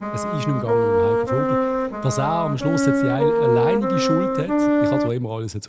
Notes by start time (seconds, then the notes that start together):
0.00 G#3
0.66 A#3
1.26 C4
1.91 G#3
2.59 C#4
3.17 A#3
3.80 C4
4.47 D4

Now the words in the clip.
Es ist nicht gegangen mit dem Heiko Vogel. Dass er am Schluss jetzt die alleinige Schuld hat, ich habe zwar immer alles jetzt